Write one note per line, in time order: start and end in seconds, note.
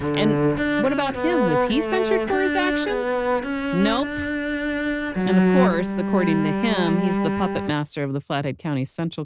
0.00 0.57 D3
0.57 0.85 D4
0.87 1.14 C#4
1.14 1.70 B3
1.70 2.27 A3
2.31 2.88 D4
2.88 3.43 B3
3.43 4.00 C#4
4.00 5.14 D4
5.15 5.71 F#3
5.71 7.71 G3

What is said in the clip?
And what about him? Was he censured for his actions? Nope. And of course, according to him, he's the puppet master of the Flathead County Central